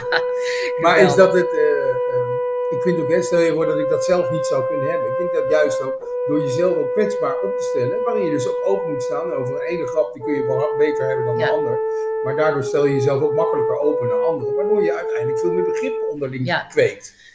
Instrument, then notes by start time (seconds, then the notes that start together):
horn
0.00 B4
3.59 C5
6.01 B4
10.21 A4
12.61 G#4
13.21 A4
13.81 B4
14.39 G#4
15.00 A4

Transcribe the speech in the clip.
Maar is dat het. eh, eh, ik vind ook, hè, stel je voor dat ik dat zelf niet zou kunnen hebben. Ik denk dat juist ook door jezelf ook kwetsbaar op te stellen, waarin je dus ook open moet staan over een ene grap, die kun je wel beter hebben dan de ander. Maar daardoor stel je jezelf ook makkelijker open naar anderen, waardoor je uiteindelijk veel meer begrip onderling kweekt.